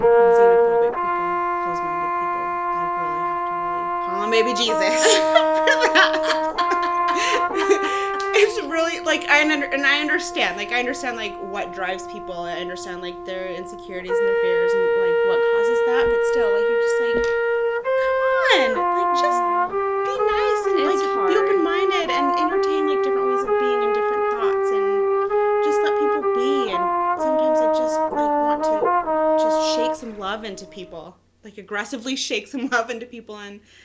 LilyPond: \new Staff \with { instrumentName = "trombone" } { \time 4/4 \tempo 4 = 64 ais4 f'2.~ | f'4 dis'2 f'4 | g'4 f'2.~ | f'2. ais'4~ |
ais'2. c''4 | f'4 g'8 gis'8 g'4. f'8 | g'4 gis'4 g'4 gis'4 | g'8 f'8 dis'4 d'8 dis'16 f'16 dis'4 | }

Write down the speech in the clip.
Mm. xenophobic people closed-minded people i really have to really call on baby jesus for that it's really like I under, and I understand like I understand like what drives people I understand like their insecurities and their fears and like what causes that but still like you're just like come on like just Yeah. be nice and It's like hard. be open minded and entertain like different ways of being and different thoughts and just let people be and sometimes I just like want to just shake some love into people like aggressively shake some love into people and